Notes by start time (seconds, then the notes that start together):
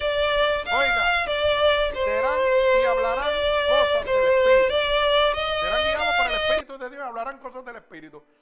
0.00 D5
0.65 F5
1.26 D5
1.94 C5
3.22 D5
4.06 C5
4.69 D5
5.33 D#5
5.98 F5
6.28 D#5